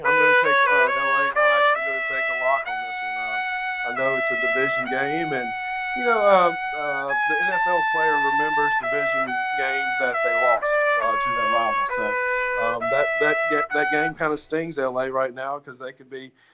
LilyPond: \new Staff \with { instrumentName = "trumpet" } { \time 4/4 \tempo 4 = 136 b'4 cis''8 b'8 cis''4 d''4 | e''2 fis''2~ | fis''4 e''2 fis''4~ | fis''1 |
gis''4 a''2. | e''4 fis''2 e''4 | d''4 cis''2 b'4~ | b'4 e''2 fis''4 | }